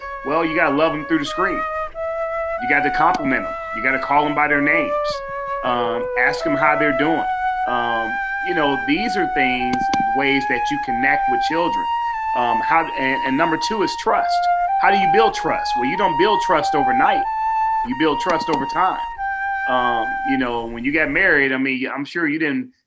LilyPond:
\new Staff \with { instrumentName = "flute" } { \time 4/4 \tempo 4 = 94 cis''2 dis''4 e''4 | fis''4 e''2 d''4 | cis''4 b'4 e''4 fis''4 | g''2 fis''4 g''4 |
gis''4 g''4 ais''4 a''4 | ais''2 f''4 g''4 | gis''4 ais''4 g''4 a''4 | ais''2 g''2 | }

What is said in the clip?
Well, you got to love them through the screen. You got to compliment them. You got to call them by their names. Um, ask them how they're doing. Um, you know, these are things, ways that you connect with children. Um, how and, and number two is trust. How do you build trust? Well, you don't build trust overnight. You build trust over time. Um, you know, when you got married, I mean, I'm sure you didn't